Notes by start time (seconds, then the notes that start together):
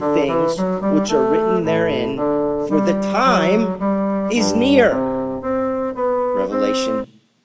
0.00 D3
0.27 E3
0.56 F#3
0.80 G3
1.08 A3
1.62 A2
2.15 D3
2.69 G3
3.24 F#3
3.79 G3
4.35 G2
4.88 C3
5.41 C4
5.94 B3
6.50 C4